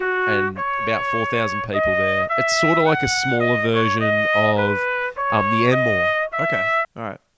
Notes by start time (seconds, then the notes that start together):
0.00 F#4
0.56 C#5
1.73 D#5
2.28 E5
2.85 F#5
3.39 D#5
3.73 C#5
3.99 D#5
4.56 B4
5.16 C#5
5.71 D#5
6.32 E5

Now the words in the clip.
and about four thousand people there. It's sort of like a smaller version of um, the Enmore, Okay, all right.